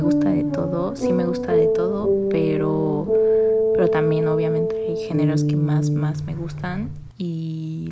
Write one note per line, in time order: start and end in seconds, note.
0.00 0.48 D4
0.48 0.99 C#4
1.01 1.48 B3
1.48 1.99 A3
2.02 3.04 G3
3.06 5.09 A3
5.10 6.12 D3